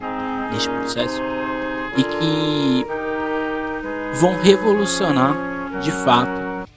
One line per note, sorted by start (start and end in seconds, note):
0.00 0.48 G#2
0.00 0.48 C4
0.00 0.95 D#4
0.00 0.92 G#4
0.48 0.96 A#2
0.48 0.93 C#4
0.93 1.89 C3
0.93 1.89 D#4
0.93 2.86 G#4
0.93 1.91 C5
1.89 2.85 D3
1.89 2.86 F4
1.89 3.82 A#4
2.86 3.82 D#3
2.86 4.76 D#4
2.86 3.83 G4
3.82 4.29 G#3
3.82 5.71 G#4
3.82 4.73 B4
4.29 4.73 F#3
4.73 5.68 F3
4.73 6.65 C#4
4.73 5.69 C#5
5.70 6.65 F#3
5.70 6.65 F#4
5.70 6.65 A#4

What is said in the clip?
neste processo e que vão revolucionar de fato